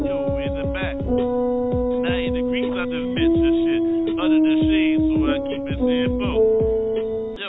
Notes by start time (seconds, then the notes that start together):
0.00 C#4
1.08 B3
3.17 E4
4.18 D#4
5.26 C#4
5.79 B3
6.32 A3